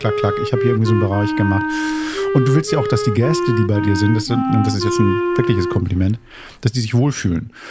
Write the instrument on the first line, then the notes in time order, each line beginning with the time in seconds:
clarinet
0.00 G#4
0.51 G4
0.83 F4
1.08 D#4
2.13 G4
2.64 G#4
3.19 F4
3.69 D#4
4.25 C4
4.77 F4